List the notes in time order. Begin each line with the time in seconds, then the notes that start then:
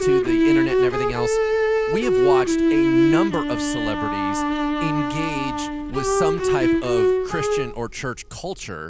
0.00 F#4
0.26 E4
0.68 F#4
0.91 G#4
1.14 A4
2.01 F#4
2.46 E4
3.30 D4
5.93 G4
6.38 F#4
6.59 E4
6.84 F#4
7.29 G#4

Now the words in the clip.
to, the internet and everything else, we have watched a number of celebrities engage with some type of Christian or church culture.